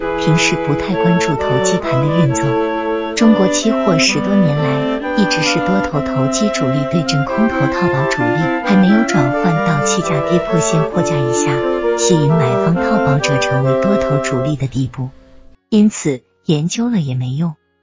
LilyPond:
<<
  \new Staff \with { instrumentName = "clarinet" } { \time 4/4 \tempo 4 = 132 b'2 cis''4 d''4 | e''8 d''8 cis''2 d''4 | e''4 d''2 g''4 | f''4 e''2~ e''8 f''8 |
g''4 a''2 g''4 | f''2 e''2 | d''2. e''4 | f''4 g''4 e''2 | }
  \new Staff \with { instrumentName = "saxophone" } { \time 4/4 gis'2 a'2 | b'4 a'2 g'4~ | g'1~ | g'1 |
c''2 f''4. e''8~ | e''8 d''2~ d''8 cis''4 | a'2 ais'2 | c''4 d''4 c''2 | }
  \new Staff \with { instrumentName = "viola" } { \time 4/4 e'2. fis'4 | e'2. d'4 | c'4 b4 c'4 d'4~ | d'4 c'2. |
g'8 e'8 f'8 g'8 f'8 e'8 d'8 e'8 | f'8 a'8 ais'8 a'8 g'8 ais'8 a'8 g'8 | f'2. g'4 | c'4 g'2. | }
  \new Staff \with { instrumentName = "bassoon" } { \time 4/4 e2 a4 gis8 fis8 | gis4 a2 b4 | c'4 g4 a4 b4~ | b4 c'2. |
e'8 c'8 f'8 e'8 d'8 c'8 b8 cis'8 | d'4 g4 e4 a4 | d4 d'8 c'8 ais4 a8 g8 | a4 b4 c'2 | }
>>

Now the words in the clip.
平时不太关注投机盘的运作。中国期货十多年来一直是多头投机主力对阵空头套保主力，还没有转换到期价跌破现货价以下，吸引买方套保者成为多头主力的地步。因此研究了也没用。